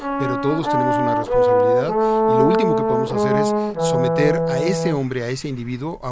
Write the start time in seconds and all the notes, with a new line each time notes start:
0.00 C#4
0.64 D4
1.26 B3
1.86 A3
3.11 G#3
3.73 E3